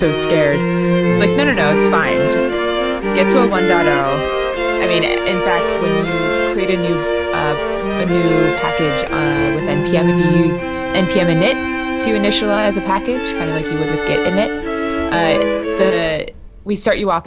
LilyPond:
<<
  \new Staff \with { instrumentName = "violin" } { \time 4/4 \tempo 4 = 119 dis''4 c''2 ais'4 | c''4 d''4 ais'4 f''4 | dis''4 f''8 dis''8 d''4. dis''8 | f''4 d''2~ d''8 dis''8 |
f''2 g''4 a''4~ | a''4 g''2.~ | g''2 a''8 g''16 a''16 fis''4~ | fis''4 e''4 d''4 cis''4 | }
  \new Staff \with { instrumentName = "violin" } { \time 4/4 ais'2 a'4 g'4 | f'2 g'4 a'8 b'8 | c''2 ais'2 | c''4 ais'2. |
c''4 d''4 c''2~ | c''1~ | c''2 a'2~ | a'2 b'4 a'4 | }
  \new Staff \with { instrumentName = "viola" } { \time 4/4 fis'4 f'2 d'4 | c'4 ais8 c'8 d'8 e'8 f'4 | g'4 f'2 g'4 | f'2. g'4 |
f'4 ais'4 e'4 f'4~ | f'4 e'2.~ | e'2. d'4~ | d'4 e'2. | }
  \new Staff \with { instrumentName = "cello" } { \time 4/4 dis4 f2 g4 | a4 ais4 g4 d'4 | c'8 ais8 a4 ais4 a8 g8 | a4 ais2 a8 g8 |
a4 ais8 c'8 ais8 a8 g8 f8~ | f4 c'2.~ | c'2 cis'4 d'4~ | d'4 cis'4 gis4 a4 | }
>>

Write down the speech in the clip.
so scared." It's like, no, no, no, it's fine. Just get to a 1.0. I mean, in fact, when you create a new uh, a new package uh, with npm, if you use npm init to initialize a package, kind of like you would with git init, uh, the we start you off